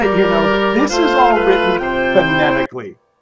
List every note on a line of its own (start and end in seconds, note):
0.00 0.90 G3
0.00 0.88 G4
0.00 0.89 A#4
0.00 0.89 D5
0.88 1.78 A3
0.88 2.22 F4
0.88 1.34 C5
0.88 1.78 F5
1.35 1.79 B4
1.78 2.66 C3
1.78 2.66 C5
1.78 2.66 G5
2.24 2.66 E4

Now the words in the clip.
that you know that this is all written phonetically.